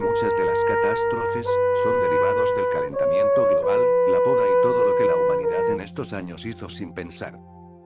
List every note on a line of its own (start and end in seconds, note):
0.00 1.44 A#4
1.45 2.89 B4
2.92 3.62 C#5
3.62 5.43 B4
5.43 5.79 A#4